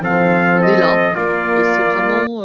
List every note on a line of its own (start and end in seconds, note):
0.00 1.13 F3
0.00 1.14 C4
0.00 1.14 A4
0.00 0.60 F5
0.61 1.15 D#5
1.14 2.27 A#3
1.14 2.27 F4
1.14 2.27 D5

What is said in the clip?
On, on, est là, et c'est vraiment,